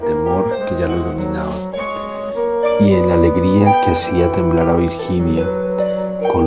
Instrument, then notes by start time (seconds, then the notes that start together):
bassoon
0.00 A#3
0.58 G#3
1.16 F#3
1.75 G#3
2.34 A#3
2.88 B3
4.01 E3
5.18 F#3